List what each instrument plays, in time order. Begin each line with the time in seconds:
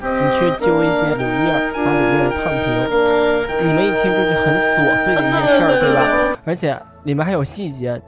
0.00 horn C4, bassoon C4, oboe G4 D#5
0.59 bassoon A#3, horn D4, oboe A#4 F5
1.16 horn D#4, bassoon D#4, oboe G5
1.73 bassoon D4, horn F4, oboe G#5
2.30 bassoon D#4, horn D#4, oboe G5
2.88 bassoon A#3, horn D4, oboe F5
3.47 bassoon D#3, horn D#4, oboe G5
5.21 bassoon D#4
5.49 bassoon D4
5.78 bassoon C4, horn D4, oboe D5
6.09 bassoon B3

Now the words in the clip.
你去揪一些柳叶，把柳叶都烫平。你们一听就是很琐碎的一些事儿，对吧？而且里面还有细节。